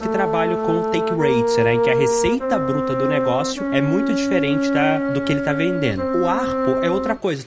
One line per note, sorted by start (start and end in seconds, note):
0.00 1.17 A3
1.17 2.37 A#3
2.38 3.55 C4
3.55 5.95 C#4
5.96 7.16 C4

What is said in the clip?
que trabalham com take rates, né? Em que a receita bruta do negócio é muito diferente da, do que ele tá vendendo. O ARPO é outra coisa.